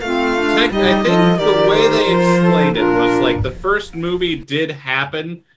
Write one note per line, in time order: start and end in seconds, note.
0.00 0.69 A3
0.00 0.37 C4
0.00 0.70 F4
0.00 0.68 F5
0.37 0.70 D4
0.70 1.04 G3
0.70 1.03 D#4
0.70 1.04 G4
0.70 1.38 D#5
1.03 1.38 F3
1.03 1.37 F4
1.03 1.37 A4
1.37 2.06 D#3
1.37 2.05 G4
1.37 2.39 A#4
1.37 1.71 D5
1.71 2.73 C5
2.05 2.74 F3
2.05 2.54 F4
2.40 2.75 A4
2.54 2.71 D#4
2.74 3.43 A#2
2.74 3.42 D4
2.74 3.43 F4
2.74 3.42 A#4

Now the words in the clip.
tech. I think the way they explained it was like the first movie did happen,